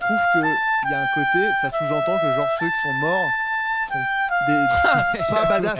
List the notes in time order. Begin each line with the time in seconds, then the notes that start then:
0.00 F5
0.42 A5
0.83 G5
1.71 E5
2.58 A5
3.89 G5
4.29 F5
5.17 E5